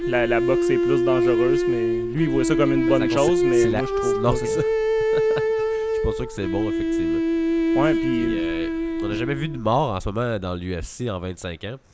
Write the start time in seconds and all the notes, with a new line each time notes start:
0.00 F4
2.18 E4
3.20 F4
3.77 G4
4.28 A4
6.41 E4